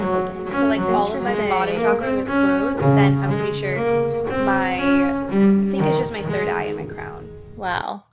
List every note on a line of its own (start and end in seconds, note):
0.00 0.50 F#3
0.52 0.76 C#4
0.76 1.25 F#3
1.25 1.75 G#3
1.76 2.01 A#3
2.01 2.26 C4
2.27 2.78 C#4
2.81 3.28 C#3
3.28 3.76 G#3
3.76 4.26 A#3
4.30 4.78 C4
4.78 5.28 C#4
5.29 5.80 G3
5.80 6.28 D#3
6.28 6.78 G#3